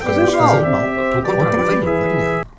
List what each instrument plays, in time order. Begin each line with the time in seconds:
0.00 tuba B3, trombone G4, horn D5, trumpet G5
0.32 trumpet F5
0.63 tuba C4, trumpet E5
0.94 horn C5
1.22 tuba G3, horn B4, trumpet D5
1.54 tuba F3
1.83 tuba E3, trombone G#4, trumpet E5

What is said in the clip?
fazer queremos mal. Pelo contrário, venha.